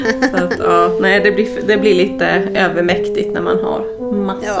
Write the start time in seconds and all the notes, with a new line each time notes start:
0.01 C4
0.60 A3
1.14 B3
1.73 C4
2.30 G3
2.88 G#3
3.43 A3
3.98 B3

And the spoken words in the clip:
Så att, ja, nej, det, blir, det blir lite övermäktigt när man har massa Ja.